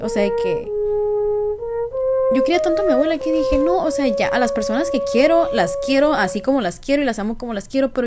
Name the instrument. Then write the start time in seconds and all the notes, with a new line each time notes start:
horn
0.00 A#4
0.63 G#4
1.58 A#4
1.91 C5
2.51 D#5
3.18 C5
3.82 C#5